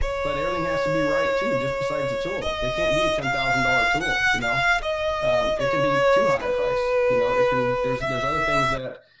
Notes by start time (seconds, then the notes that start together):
0.01 C#5
2.41 D#5
3.22 F5
4.00 F#5
4.41 F5
4.82 D#5
5.59 C#5
6.40 B4
8.00 E5